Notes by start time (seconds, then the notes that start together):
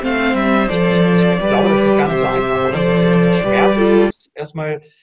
0.00 A3 C4 C5 F5
0.34 G3 E5
0.68 F3 A4 D5
1.40 G3 G4 B4
2.05 C3 C5 E5
2.72 F3 A4 D5
3.43 G3 G4 B4
3.76 F4 A4